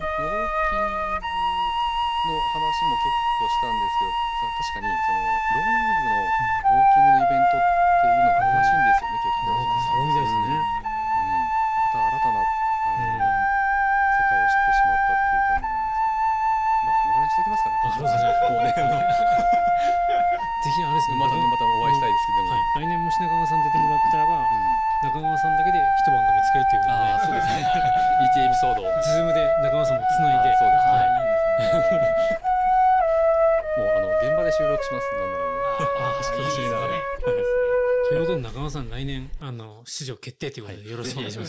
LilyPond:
\new Staff \with { instrumentName = "flute" } { \time 4/4 \tempo 4 = 50 dis''4 ais''2. | a''4. g''8 f''4 g''8 ais''8~ | ais''4 a''2 g''4~ | g''4 a''2 f''4~ |
f''4 ais''2 a''4~ | a''4 g''2 fis''4 | e''4 fis''4 e''4 fis''8 e''8 | dis''4 cis''2 b'4 | }